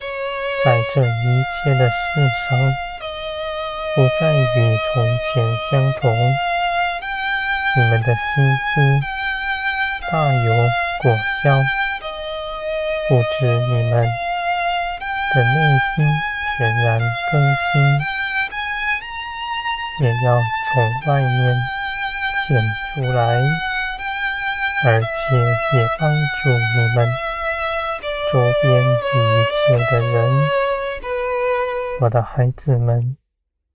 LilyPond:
\new Staff \with { instrumentName = "violin" } { \time 4/4 \tempo 4 = 60 cis''4 f''2 dis''4~ | dis''2 f''4 g''4 | gis''4 g''4 f''4 g''4 | dis''2 f''4 g''4 |
gis''4 f''4 g''8 gis''8 ais''4 | a''4 g''2 fis''4 | g''4 e''4 fis''4 e''4 | d''4 cis''8 d''16 e''16 cis''4 b'4 | }